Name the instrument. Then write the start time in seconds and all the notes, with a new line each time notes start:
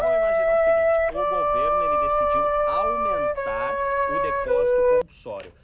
flute
0.00 E5
1.13 D5
3.35 C#5
4.46 B4